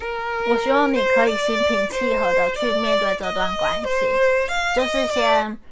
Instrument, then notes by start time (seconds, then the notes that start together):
violin
0.00 A#4
0.94 C5
1.26 D5
1.91 C5
2.55 D5
3.23 D#5
3.84 C5
4.48 F5
4.78 D#5
5.09 D5